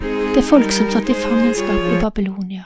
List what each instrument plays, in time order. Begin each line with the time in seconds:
0.00 cello G#3, viola C4, violin D#4 G#4
0.52 cello G3, viola D#4, violin A#4
1.01 cello G#3, violin G#4 C5
1.55 cello G3, viola F4, violin C#5
1.80 cello F3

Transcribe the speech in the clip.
det folk som satt i fangenskap i Babylonia,